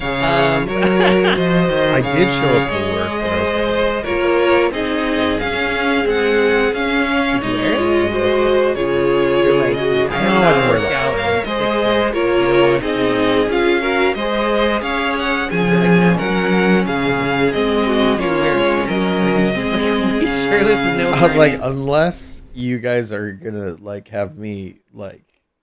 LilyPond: <<
  \new Staff \with { instrumentName = "violin" } { \time 4/4 \tempo 4 = 89 f''4 cis''4 dis''4 f''4 | dis''2 cis''4 dis''4 | f''4 fis''4 f''4 dis''4~ | dis''4 cis''4. dis''8 f''4 |
fis''8 f''8 dis''4 cis''4 dis''4 | f''4 dis''4 f''8 fis''8 gis''4 | fis''4 f''4 dis''4 cis''4 | dis''2 f''2 | }
  \new Staff \with { instrumentName = "violin" } { \time 4/4 cis''4 ais'4 c''4 cis''4~ | cis''8. c''4~ c''16 ais'4 gis'4~ | gis'2~ gis'8 cis''4. | c''4 gis'2 cis''4~ |
cis''4 c''4 ais'4 gis'4~ | gis'8 ais'8 c''4 cis''4 gis'4 | ais'4 gis'4. fis'8 f'4 | ais'4 gis'2. | }
  \new Staff \with { instrumentName = "viola" } { \time 4/4 gis'4 fis'2 gis'4~ | gis'2 f'4 dis'4 | cis'4 gis4 cis'4 dis'8 f'8 | fis'4 f'4. fis'8 gis'4 |
ais'4 gis'4 f'4 dis'4 | f'8 fis'8 gis'2 cis'4~ | cis'2 c'4 cis'4~ | cis'4 c'4 cis'4 c'4 | }
  \new Staff \with { instrumentName = "cello" } { \time 4/4 cis4 fis4 f8 dis8 cis4 | gis2 ais4 c'4 | cis'4 c'4 cis'4 gis4~ | gis4 cis2 cis'8 c'8 |
ais4 gis4 ais4 c'4 | cis'4 gis4 cis'4 f4 | fis4 cis4 gis4 ais8 gis8 | fis4 gis4 cis2 | }
>>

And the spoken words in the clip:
Um, I did show up to work when I was working at a gay bar once, and they handed me a harness to wear. And I Did you wear it? I drew. That's where I drew the line. you're like, dude, I No, have I not didn't worked out in six months. Like, you don't want to see me in a harness. No, You were like, no. I was like, no, I don't want to wear that. Did you wear a shirt or did you just like be shirtless with no? I was like, unless you guys are gonna like have me like